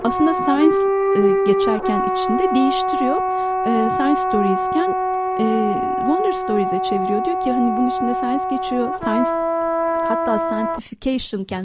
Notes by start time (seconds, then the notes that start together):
0.00 F#4
0.59 G4
1.82 F#4
9.01 E4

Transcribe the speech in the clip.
aslında Science e, geçerken içinde değiştiriyor. E, Science Stories'ken e, Wonder Stories'e çeviriyor. Diyor ki hani bunun içinde science geçiyor. Science hatta scientificationken